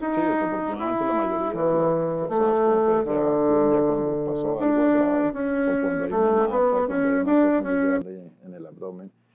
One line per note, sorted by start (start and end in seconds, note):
0.00 0.76 D#4
0.78 1.54 E4
1.54 2.29 E3
2.29 3.04 A3
3.04 4.56 D3
4.58 5.33 D4
5.33 6.09 C#4
6.10 6.48 A3
6.50 6.87 B3
6.87 7.25 C#4
7.25 7.63 D4
7.63 8.01 C#4